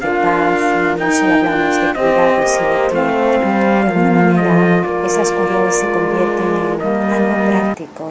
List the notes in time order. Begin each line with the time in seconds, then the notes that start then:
0.00 D4 F4 A#4 F5
0.97 D#4 G5
1.47 D4 F4
1.94 C4 G4 C5 D#5
2.42 A#3
2.91 A3 C4 F5
3.43 G3
3.86 F3 F4 A#4
4.36 A4 D#5
4.83 A#3 A#4 D5
5.81 G#3
6.78 G3 A#3 D#5